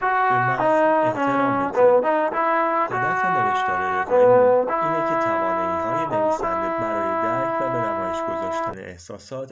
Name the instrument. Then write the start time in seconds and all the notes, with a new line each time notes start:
trombone
0.01 F#4
0.58 D#4
1.15 C#4
1.75 B3
2.03 D#4
2.32 E4
2.91 F#4
4.09 B3
4.68 E4
6.10 D#4
6.42 E4